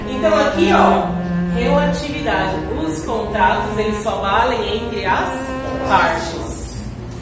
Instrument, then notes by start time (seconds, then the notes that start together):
cello
0.00 G#3
0.53 G3
1.00 F3
1.99 D#3
3.05 G#3
4.04 A#3
5.08 C4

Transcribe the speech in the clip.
Então aqui, ó, relatividade. Os contratos, eles só valem entre as partes,